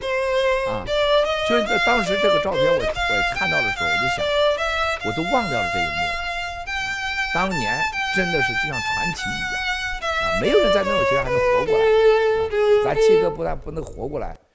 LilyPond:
\new Staff \with { instrumentName = "violin" } { \time 4/4 \tempo 4 = 144 c''2 d''4 dis''4 | f''4 d''4 c''8. dis''16 f''4 | g''4 f''4 d''4 e''4 | f''1 |
g''2 a''4 g''4~ | g''4 a''4 fis''2 | e''4 d''4 cis''4 b'4 | a'2 gis'4 a'4 | }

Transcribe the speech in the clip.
我，啊，所以当时这个照片我我看到的时候，我就想，我都忘掉了这一幕了，啊，当年真的是就像传奇一样，啊，没有人在那种情况下还能活过来，啊，咱七哥不但不能活过来，